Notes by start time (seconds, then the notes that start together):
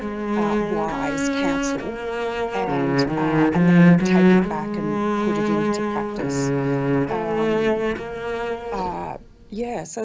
0.00 G#3
0.91 C#4
1.79 A#3
2.67 C#3
3.08 D#3
3.55 F3
4.00 F#3
4.42 G#3
6.22 C#3
7.07 A3
7.97 A#3